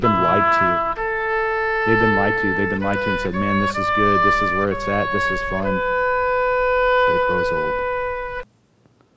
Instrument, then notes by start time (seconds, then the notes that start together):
oboe
0.02 E4
0.96 A4
2.80 B4
3.32 C#5
3.73 D5
4.70 C#5
5.62 B4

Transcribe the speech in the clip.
been lied to. They've been lied to. They've been lied to and said, man, this is good. This is where it's at. This is fun. But it grows old.